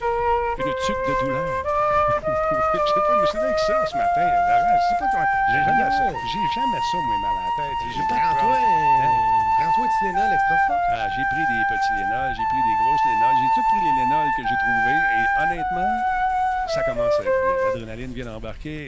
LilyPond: \new Staff \with { instrumentName = "flute" } { \time 4/4 \tempo 4 = 108 ais'4 c''2 d''4 | dis''4 d''4 dis''4 f''4~ | f''4 g''2 ais''4~ | ais''2~ ais''16 a''4.~ a''16~ |
a''2~ a''16 g''4 f''8 g''16~ | g''2~ g''16 a''4.~ a''16~ | a''2 g''2 | fis''2 e''8 d''8 c''4 | }